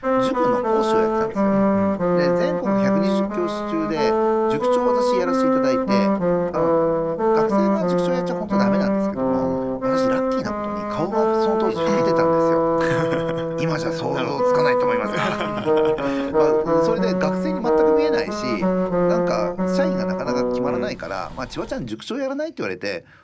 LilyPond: \new Staff \with { instrumentName = "bassoon" } { \time 4/4 \tempo 4 = 92 c'8 b8 a4 g4 f4 | g4 gis4 a4 b4 | c'4 g8 f8 e4 a8 g8 | f4 g4 c4 c'4 |
gis4 a4 e2~ | e2 b4 gis4 | dis8 cis8 dis8 e8 fis4 dis4 | gis8 fis8 f4 fis4 b,4 | }